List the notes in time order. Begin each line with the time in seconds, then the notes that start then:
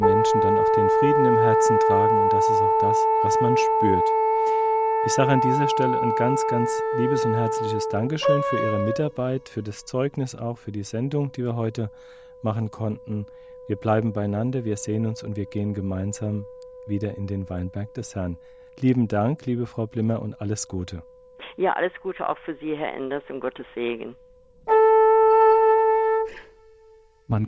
0.01 A4
8.21 C#5
9.03 B4
24.67 A4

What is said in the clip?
Menschen dann auch den Frieden im Herzen tragen und das ist auch das, was man spürt. Ich sage an dieser Stelle ein ganz, ganz liebes und herzliches Dankeschön für Ihre Mitarbeit, für das Zeugnis auch, für die Sendung, die wir heute machen konnten. Wir bleiben beieinander, wir sehen uns und wir gehen gemeinsam wieder in den Weinberg des Herrn. Lieben Dank, liebe Frau Blimmer, und alles Gute. Ja, alles Gute auch für Sie, Herr Enders, und Gottes Segen. Man